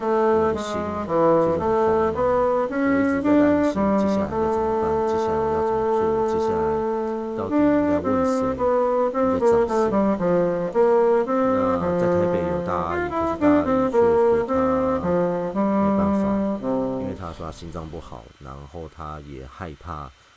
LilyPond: \new Staff \with { instrumentName = "bassoon" } { \time 4/4 \tempo 4 = 112 a4 gis4 e4 a4 | b4 cis'4 d'4 g4 | a1~ | a2 d'4 c'4 |
b4 c'8 ais8 a8 g8 f4 | ais4 c'4 f2 | f'8 e'8 d'8 c'8 ais4 c'4 | f4 g2 c4 | }